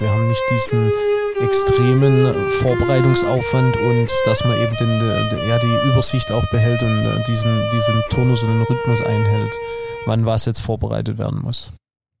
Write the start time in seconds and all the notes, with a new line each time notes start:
0.00 C5
0.68 G#4
1.34 G4
1.99 G#4
2.33 G4
2.69 F4
3.38 A#4
4.07 C5
4.37 D5
4.72 D#5
5.36 D5
6.08 D#5
7.41 D5
8.10 A#4